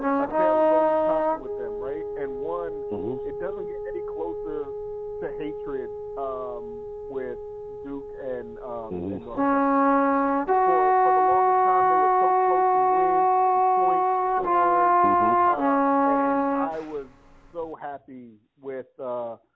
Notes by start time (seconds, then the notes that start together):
0.00 C#4
0.29 D#4
1.38 G#4
9.36 C#4
10.47 F#4
14.44 F4
15.57 C#4